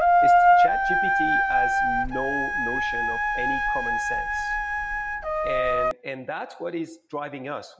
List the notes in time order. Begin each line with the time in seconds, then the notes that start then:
0.00 F5
0.67 G5
2.10 G#5
5.23 D#5